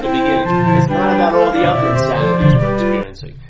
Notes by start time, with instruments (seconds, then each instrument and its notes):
0.00 cello C4, viola E4, flute C5 G5
0.44 cello F3, viola F4, flute A5
0.65 viola E4
0.86 cello G3, viola D4, flute B4 G5
1.30 cello A3, viola A4, flute C5 F5
1.53 cello B3, viola D4, flute D5
1.72 cello C4, viola E4, flute E5
1.95 viola G4, flute C5
2.16 cello F3, viola A4, flute D5
2.37 viola D4
2.59 cello G3, viola G4, flute B4
2.78 viola F4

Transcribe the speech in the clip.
the beginning. It's not about all the other insanities we're experiencing.